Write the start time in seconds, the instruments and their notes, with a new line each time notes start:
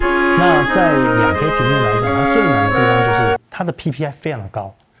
0.00 bassoon C#4, clarinet F4, oboe G#4, flute C#5
0.67 bassoon C4, clarinet D#4, flute D#5
1.03 oboe A#4
1.33 bassoon G#3, clarinet G#4, oboe C5
2.02 bassoon C#4, oboe C#5, flute F5
2.69 bassoon C4, clarinet A#4, flute F#5
3.05 bassoon A#3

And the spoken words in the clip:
那在两 K 屏幕来讲，它最难的地方就是它的 PPI 非常的高，